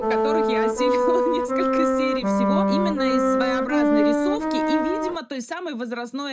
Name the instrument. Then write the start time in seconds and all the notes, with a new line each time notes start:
bassoon
0.00 A3
0.75 B3
1.47 C4
2.22 G3
2.94 C4
3.68 D4
4.38 D#4